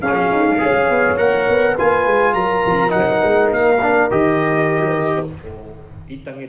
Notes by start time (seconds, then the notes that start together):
0.00 C#4 G#4 F5
0.31 D#4
0.58 C#4 G#4 C#5
0.89 B3
1.17 A#3 A#4 F#5
1.48 B3
1.75 A#3 F4 B4 G#5
2.06 G#3
2.34 F#3 A#4 A#5
2.65 F3
2.88 F#3 D#4 F#5
3.23 G#3
3.50 A#3 F5
3.82 D4
4.10 D#3 G4 D#5